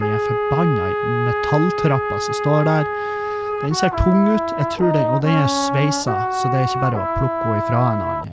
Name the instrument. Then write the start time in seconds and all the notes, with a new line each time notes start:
trombone
0.00 G#4
3.70 F#4
3.92 E4
4.80 D#4
5.22 C#4
6.07 F#4
6.95 E4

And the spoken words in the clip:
den forbanna metalltrappa som står der. Den ser tung ut, den, og den er sveisa, så det er ikke bare å plukke henne ifra en annen.